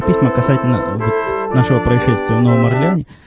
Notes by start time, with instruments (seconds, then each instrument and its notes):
0.00 tuba A3, trombone C4, horn E4, trumpet A4
0.23 tuba B3
0.53 tuba C4
0.73 tuba B3
0.99 tuba A3, trombone E4, horn A4, trumpet C5
1.25 tuba G3
1.49 tuba F3, trombone D4, trumpet D5
1.96 tuba B3, horn G4
2.45 trombone C4, tuba C4, trumpet E5
2.72 trombone D4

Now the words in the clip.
письма касательно вот нашего происшествия в Новом Орлеане,